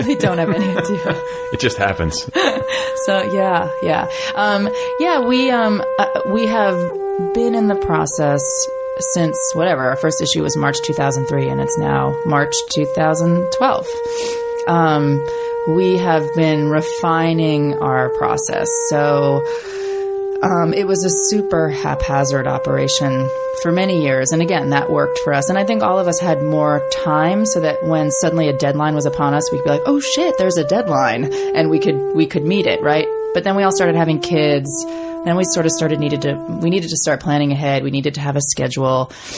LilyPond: \new Staff \with { instrumentName = "horn" } { \time 4/4 \tempo 4 = 52 b'2 c''2 | b'4 c''4 g'4 c''4~ | c''4 ais'2 c''4 | ais'2. a'4 |
ais'4 g'2 c''4~ | c''4 b'4 c''2~ | c''4 b'4 c''8 d''8 g'4 | a'4 g'8 f'8 e'2 | }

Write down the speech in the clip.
really don't have any idea. It just happens. So yeah, yeah, um, yeah. We um, uh, we have been in the process since whatever. Our first issue was March 2003, and it's now March 2012. Um, we have been refining our process. So um, it was a super haphazard operation for many years. And again, that worked for us. And I think all of us had more time so that when suddenly a deadline was upon us, we could be like, oh shit, there's a deadline. And we could, we could meet it, right? But then we all started having kids. Then we sort of started needed to we needed to start planning ahead. We needed to have a schedule.